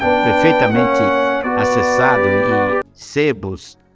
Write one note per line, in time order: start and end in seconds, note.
0.00 0.72 B3
0.00 0.72 D4
0.00 0.74 B4
0.00 0.71 G5
0.71 1.43 A#3
0.71 1.44 C#4
0.71 1.43 C#5
0.71 1.42 F#5
1.43 2.82 B3
1.43 2.14 F#4
1.43 2.82 B4
1.43 2.82 D5
2.14 2.50 G4
2.50 2.68 F#4
2.68 2.82 G4